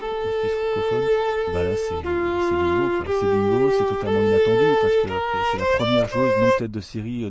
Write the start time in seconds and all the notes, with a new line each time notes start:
0.00 A4
2.03 F4
3.05 G4
4.05 A4
5.08 A#4
5.58 C5
5.79 D5
6.11 C5